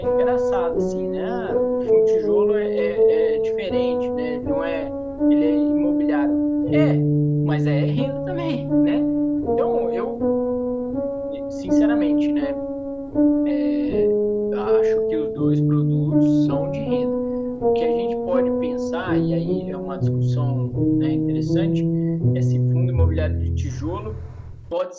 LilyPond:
\new Staff \with { instrumentName = "tuba" } { \time 4/4 \tempo 4 = 81 b4 fis4 b8 a8 gis4 | a4 b4 cis'4 d'4~ | d'4 d4.~ d16 cis'4 d'16~ | d'8. ais4 b4 cis'4 d'16~ |
d'8. cis'4 d'4 gis4 a16~ | a8. d4 d'8 cis'8 b4 ais16~ | ais8. b4 e8 fis8. b,4 | dis4 e4 b,4 e,4 | }